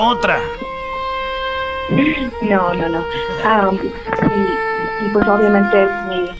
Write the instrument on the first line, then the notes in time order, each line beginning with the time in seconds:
oboe
0.00 A#4
0.57 C5
2.31 A#4
4.04 A4
5.17 F4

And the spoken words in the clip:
otra. No, no, no. y, pues obviamente mi,